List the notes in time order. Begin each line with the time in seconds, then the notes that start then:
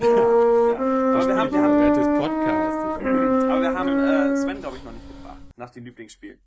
0.00 A#3
0.77 C4
1.50 D4
2.24 D#4
3.02 C4
3.76 C#4